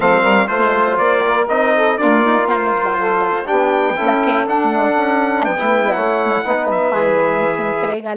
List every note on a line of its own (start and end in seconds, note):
0.00 0.23 F3
0.00 0.47 C4
0.00 0.21 A4
0.00 0.47 F5
0.21 0.48 G3
0.21 0.46 A#4
0.47 0.98 A3
0.47 1.46 F4
0.47 0.97 C5
0.47 1.24 C5
0.97 1.48 A#3
0.97 1.47 D5
1.25 1.75 A#4
1.48 1.98 C4
1.48 1.99 D#4
1.48 1.97 D#5
1.75 2.00 A4
1.97 2.23 D4
1.97 3.45 F4
1.97 2.98 A#4
1.97 2.47 D5
2.25 2.45 D#4
2.45 3.44 F4
2.45 3.47 C5
2.98 3.44 A4
3.44 3.95 D4
3.44 3.93 G4
3.44 4.46 G5
3.50 3.98 B3
3.96 4.47 C#4
3.96 4.45 E4
3.96 5.43 A4
4.46 5.57 D4
4.46 4.96 D4
4.46 5.45 F#5
4.96 5.46 C#4
5.43 5.96 B3
5.43 5.93 B4
5.43 5.92 G5
5.58 6.45 E4
5.92 6.43 A3
5.92 6.43 C#5
5.92 6.67 F#5
6.43 6.93 B3
6.43 6.94 D#4
6.43 7.94 B4
6.71 7.94 E5
6.93 7.92 E3
6.93 7.93 G#4